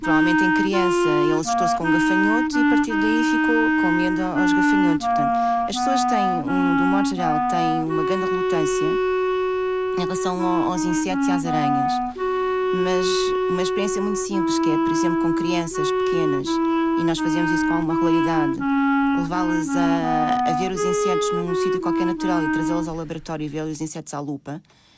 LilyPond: \new Staff \with { instrumentName = "clarinet" } { \time 4/4 \tempo 4 = 84 dis'4 f'4 ais8 dis'4 d'8 | dis'2 d'4 ais4 | b4 cis'4 b4 fis'4~ | fis'2~ fis'8 e'8 dis'8 cis'8 |
b4 fis'2. | e'2 fis'4 e'4 | dis'4 e'4 cis'4 dis'8 cis'8 | b4 gis'4 fis'8 e'8 dis'4 | }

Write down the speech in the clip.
Provavelmente em criança ele assustou-se com um gafanhoto e a partir daí ficou com medo aos gafanhotos. Portanto, as pessoas têm, um, um modo geral, têm uma grande relutância em relação aos insetos e às aranhas. Mas uma experiência muito simples, que é, por exemplo, com crianças pequenas, e nós fazemos isso com alguma regularidade, levá-las a, a ver os insetos num sítio qualquer natural e trazê-las ao laboratório e ver os insetos à lupa,